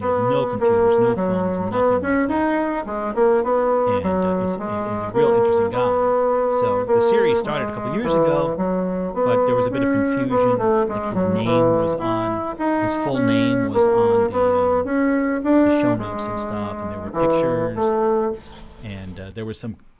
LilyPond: \new Staff \with { instrumentName = "bassoon" } { \time 4/4 \tempo 4 = 105 b4 ais4 fis4 b8 cis'8 | dis'4 gis8 ais8 b4 fis4 | gis4 ais4 b2 | ais4 gis4 e4 fis4 |
b4 cis'4 b8 a8 gis8 fis8 | e4 e'4 dis'4 cis'4 | ais4 b4 cis'4 d'4 | gis2 e4 a4 | }